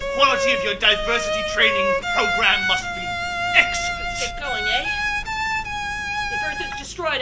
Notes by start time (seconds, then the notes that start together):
0.00 C#5
0.81 D#5
1.61 C#5
2.02 F5
2.42 F#5
2.82 F5
4.43 F#5
4.83 G#5
5.25 A5
5.64 G#5